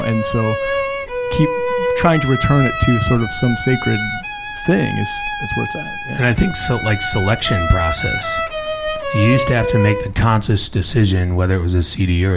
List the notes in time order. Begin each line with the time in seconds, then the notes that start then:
0.00 C#5
1.08 B4
2.12 E5
3.19 F#5
4.22 G#5
6.36 F#5
7.44 E5
7.96 F#5
8.22 E5
8.50 D#5
9.02 C#5
9.57 B4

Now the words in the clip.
And so keep trying to return it to sort of some sacred thing is is where it's at. And I think so, like selection process. You used to have to make the conscious decision whether it was a CD or